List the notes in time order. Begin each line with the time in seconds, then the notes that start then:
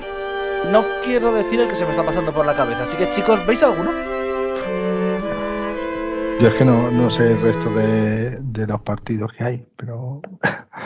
0.00 A#3 G4 D5 G5
1.16 A3 F4 C5 A5
1.74 E4
2.30 B3 D4 D5 G5
2.87 F5
3.46 C4 E4 E5
4.04 G4 C5
4.60 F#3 A4 D5
5.19 G#3 E4 B4
5.74 A3 C5
6.36 A4
6.94 E3 B4
7.51 G#4